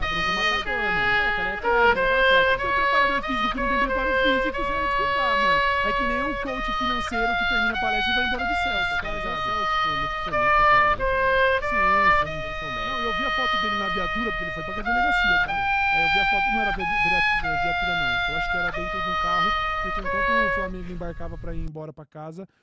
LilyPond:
\new Staff \with { instrumentName = "oboe" } { \time 4/4 \tempo 4 = 93 dis''4 gis'4. ais'8 c''4 | cis''4 dis''8 cis''8 c''4 cis''4~ | cis''2 dis''4 f''4 | fis''4 f''4 dis''2 |
d''4 c''4 d''4 dis''4~ | dis''2. f''4 | g''2 gis''4 f''4~ | f''4 dis''2 cis''4 | }